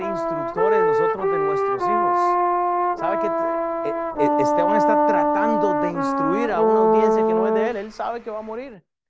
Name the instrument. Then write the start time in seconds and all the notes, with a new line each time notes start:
trombone
0.00 E4
0.56 A4
1.21 G4
1.79 F4
2.97 E4
4.15 D4
5.92 C#4
6.53 A3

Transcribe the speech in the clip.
instructores nosotros de nuestros hijos. ¿Sabe que eh, eh, Esteban está tratando de instruir a una audiencia que no es de él? Él sabe que va a morir.